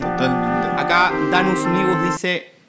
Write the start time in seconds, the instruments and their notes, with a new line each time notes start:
0.00 tuba F3, clarinet B3, trumpet D4, flute G4
1.08 tuba D#3, clarinet C4, trumpet G4, flute C5
1.64 trumpet A4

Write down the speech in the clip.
Totalmente. Acá Danus Migus dice